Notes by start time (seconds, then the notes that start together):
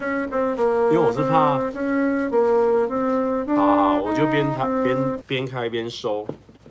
0.00 C#4
0.31 C4
0.56 A#3
1.15 C4
1.73 C#4
2.31 A#3
2.88 C4
3.46 D4
4.03 D#4
4.60 C4